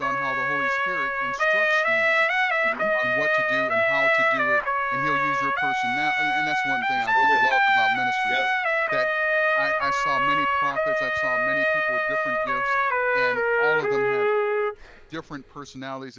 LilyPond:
\new Staff \with { instrumentName = "trumpet" } { \time 4/4 \tempo 4 = 130 cis''2. dis''4 | e''4 fis''8 e''8 dis''2 | e''4. d''8 cis''2 | fis''2~ fis''8. g''8 a''8.~ |
a''16 g''4 fis''4. e''8 dis''8.~ | dis''4~ dis''16 cis''2 dis''8.~ | dis''2. cis''4 | b'4 ais'4 gis'2 | }